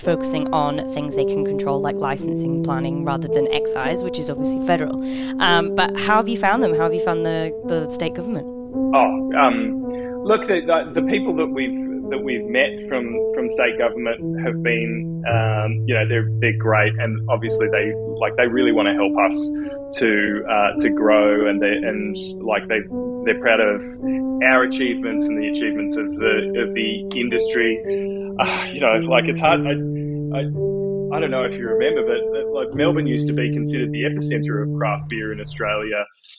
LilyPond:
\new Staff \with { instrumentName = "tuba" } { \time 4/4 \tempo 4 = 55 c'4 g4 e4 a8 b8 | c'4 g4 a4 b4 | c'4 b4 c'4 gis4 | a4 e4 a,2 |
a4 d'4 cis'4 d'4 | fis4 b4 c'4 d'4 | g4 a8 g8 fis8 e8 d4 | g4 a4 d2 | }